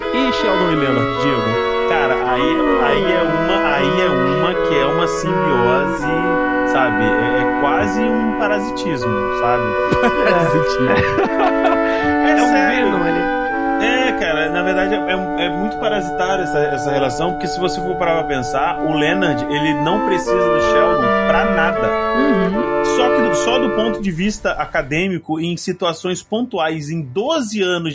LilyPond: <<
  \new Staff \with { instrumentName = "flute" } { \time 4/4 \tempo 4 = 80 e''2. dis''4 | e''4 dis''4 cis''2 | b'1 | d''2. e''4 |
fis''4 g''2 fis''4~ | fis''1~ | fis''2 a''4 d''4 | e''2 d''2 | }
  \new Staff \with { instrumentName = "oboe" } { \time 4/4 b'4 cis''2 b'4~ | b'2. ais'4 | fis'1 | b'2. a'4~ |
a'4 b'4 a'2~ | a'1~ | a'2. d''4~ | d''4 cis''4 a'2 | }
  \new Staff \with { instrumentName = "clarinet" } { \time 4/4 gis'2 fis'2 | e'4 fis'4 gis'4 fis'8. e'16 | d'1 | fis'2 g'4 e'4 |
d'2 e'4 d'4~ | d'1~ | d'2~ d'8 e'8 f'4 | ais'4 a'8 g'8 f'2 | }
  \new Staff \with { instrumentName = "bassoon" } { \time 4/4 e'8 dis'8 cis'8 b8 ais4 b8 ais8 | gis4 fis4 e4 fis4 | b,1~ | b,4 b2 cis'4 |
d'4 b4 cis'4 d'4~ | d'4 d2.~ | d4 d'4. c'8 ais8 a8 | g4 a4 d2 | }
>>